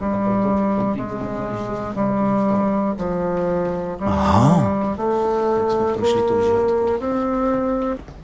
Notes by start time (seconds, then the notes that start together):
0.00 G3
0.97 G#3
1.95 G3
2.97 F3
3.99 G3
4.96 A3
6.00 A#3
6.99 C4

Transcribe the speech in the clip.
a proto to prý pojmenovali žiletka a to zůstalo. Aha. Jak jsme prošli tou žiletkou.